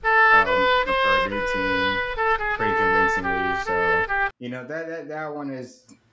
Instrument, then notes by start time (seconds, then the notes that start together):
oboe
0.03 A4
0.45 B4
0.86 C5
1.30 B4
2.16 A4
2.38 G#4
2.58 A4
3.22 G4
3.65 A4
4.08 G4